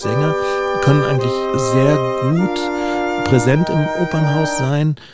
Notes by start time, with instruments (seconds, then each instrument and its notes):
0.00 bassoon B3, horn G4, saxophone D5, violin G5
1.16 bassoon C4, saxophone C5, violin D#5
2.35 bassoon D4, horn F4, saxophone A#4, violin F5
3.50 bassoon D#4, horn D#4, violin G5
4.12 horn D4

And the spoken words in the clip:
Sänger können eigentlich sehr gut präsent im Opernhaus sein.